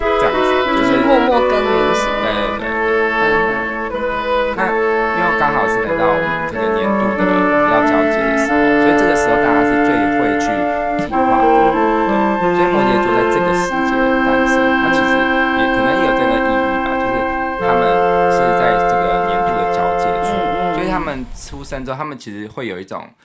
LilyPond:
<<
  \new Staff \with { instrumentName = "flute" } { \time 4/4 \tempo 4 = 92 e''2 d''2 | cis''2 b'4 cis''4~ | cis''4 b'4 cis''4 d''4 | e''4 f''2.~ |
f''4 g''4 a''2~ | a''4 g''2.~ | g''2. f''4~ | f''1 | }
  \new Staff \with { instrumentName = "oboe" } { \time 4/4 b'4. ais'8 b'2 | a'2 b'4 a'4~ | a'4 gis'4 a'2~ | a'1~ |
a'4 c''2.~ | c''1~ | c''1~ | c''1 | }
  \new Staff \with { instrumentName = "clarinet" } { \time 4/4 gis'8 fis'8 e'4 fis'4 e'4~ | e'1~ | e'2. d'4~ | d'8 cis'8 d'2.~ |
d'4 e'2 f'4~ | f'4 e'2.~ | e'2. a'4~ | a'1 | }
  \new Staff \with { instrumentName = "bassoon" } { \time 4/4 e'8 dis'8 cis'4 b8 a8 gis4 | a2 gis4 a4~ | a4 e4 a8 g8 fis8 d8 | a4 d2. |
d'4 c'8 ais8 a8 g8 f8 g8 | a8 f8 c'2.~ | c'2. f4~ | f1 | }
>>